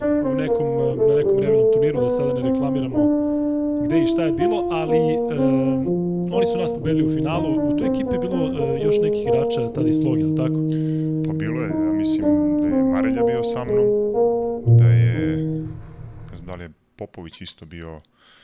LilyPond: \new Staff \with { instrumentName = "tuba" } { \time 4/4 \tempo 4 = 123 d'8 c'8 ais4 a8 g8 a4 | b4 c'4 d'2 | e'4 f'4 ais4 c'4 | f4 ais4 dis4 dis'8 d'8 |
c'8 b8 c'8 ais8 gis4 ais4 | dis1 | dis'4 d'4 c'4 ais4 | gis4 ais4 ais,4 dis4 | }